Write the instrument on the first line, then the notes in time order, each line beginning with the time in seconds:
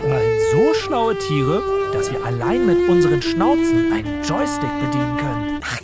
viola
0.00 A4
0.80 G4
2.41 F4
3.23 E4
4.03 D4